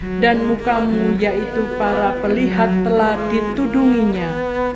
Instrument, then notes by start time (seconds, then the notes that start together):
cello
0.01 F#3
0.31 G#3
0.59 A#3
0.90 F#3
1.21 B3
2.35 F#3
2.99 G#3
3.56 A#3
4.16 B3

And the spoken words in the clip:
dan mukamu, yaitu para pelihat telah ditudunginya.